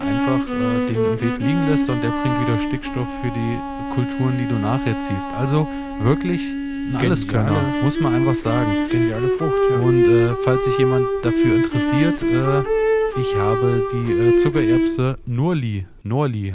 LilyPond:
\new Staff \with { instrumentName = "viola" } { \time 4/4 \tempo 4 = 128 cis'4 b4 a8 b8 cis'4 | d'2 cis'2~ | cis'1~ | cis'1 |
d'4 e'4 d'4 e'8 fis'8 | g'4 f'4 g'2 | e'4 d'4 e'8 g'8 a'4 | g'2 f'4 e'4 | }